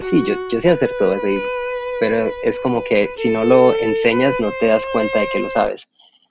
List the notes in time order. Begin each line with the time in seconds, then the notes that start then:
0.01 F#4
0.64 B4
3.16 A4
4.09 B4
4.41 C5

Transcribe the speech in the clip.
sí, yo, yo sé hacer todo eso, pero es como que si no lo enseñas no te das cuenta de que lo sabes.